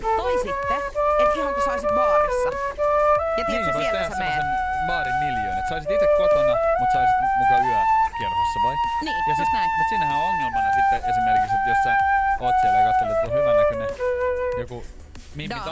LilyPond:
\new Staff \with { instrumentName = "flute" } { \time 4/4 \tempo 4 = 131 a'8 b'8 cis''4 d''4 cis''4 | d''4 b'8 cis''8 d''4 e''4~ | e''4 fis''2.~ | fis''8. d''4. e''8 fis''4 g''16~ |
g''8. a''4 ais''2 a''16~ | a''2. g''4 | fis''4 g''2 fis''4~ | fis''8 e''8 d''4 cis''8 b'4. | }